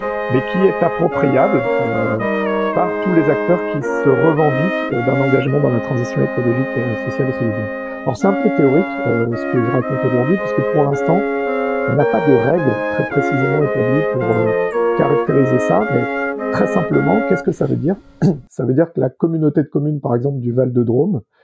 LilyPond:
<<
  \new Staff \with { instrumentName = "trumpet" } { \time 4/4 \tempo 4 = 110 dis''2 f''2 | dis''8 cis''8 c''2 ais'4 | dis''4 f''4 dis''2~ | dis''2. f''4~ |
f''4 dis''8 cis''8 dis''2 | f''2 g''4 gis''4 | f''4 dis''4 f''8 dis''8 cis''4 | dis''4 f''4 dis''4 f''4 | }
  \new Staff \with { instrumentName = "horn" } { \time 4/4 c''2 cis''4. c''8 | ais'4 gis'2 f'8 g'8 | gis'1~ | gis'1~ |
gis'2. c''4 | cis''2. c''4 | gis'8 ais'8 c''2 ais'4 | gis'1 | }
  \new Staff \with { instrumentName = "horn" } { \time 4/4 gis'2. cis'4 | dis'2. cis'4 | dis'4 cis'4 c'2~ | c'2. cis'4~ |
cis'4 f'4 dis'4 gis'4~ | gis'2 ais'4 dis'4 | f'8 fis'8 gis'4 a'4 f'4 | dis'4 cis'4 gis4 cis'4 | }
  \new Staff \with { instrumentName = "bassoon" } { \time 4/4 gis2 cis'8 c'8 ais8 gis8 | g4 gis2 ais4 | c'4 cis'4 gis2~ | gis2. cis'4 |
cis4 cis'4 c'4 gis4 | cis'4 c'4 ais4 gis4 | cis'4 gis4 f4 ais4 | c'4 cis'4 c'4 cis'4 | }
>>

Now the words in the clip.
mais qui est appropriable euh, par tous les acteurs qui se revendiquent d'un engagement dans la transition écologique, sociale et solidaire. Alors c'est un peu théorique ce que je raconte aujourd'hui, puisque pour l'instant, on n'a pas de règles très précisément établies pour caractériser ça, mais très simplement, qu'est-ce que ça veut dire? Ça veut dire que la communauté de communes, par exemple, du Val de Drôme,